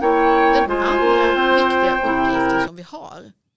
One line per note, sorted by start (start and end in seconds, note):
0.00 0.66 A#3
0.00 0.66 E4
0.00 0.68 C#5
0.00 0.67 G5
0.66 0.99 G#3
0.66 1.99 F4
0.66 2.32 C5
0.66 1.34 G#5
1.00 1.33 A#3
1.34 2.00 C4
1.34 2.68 G5
2.01 2.67 C3
2.01 2.68 E4
2.32 2.66 A#4